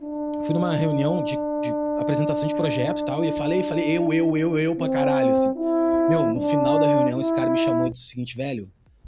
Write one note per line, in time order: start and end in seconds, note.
0.00 4.74 D4
4.78 5.55 C4
5.55 6.34 E4
6.34 7.12 D4
7.12 7.91 E4